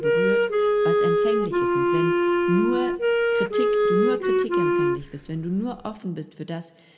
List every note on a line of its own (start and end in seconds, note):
0.00 0.50 A#4
0.50 1.49 G#4
1.50 2.98 F4
2.98 3.48 A#4
3.50 4.19 G#4
4.19 4.44 F#4
4.48 4.97 F4